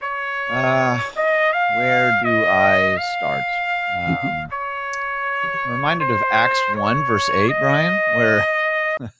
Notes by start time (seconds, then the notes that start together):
0.01 C#5
1.16 D#5
1.52 F5
2.24 D#5
2.96 F5
4.50 C#5
6.00 C5
6.75 C#5
7.47 D#5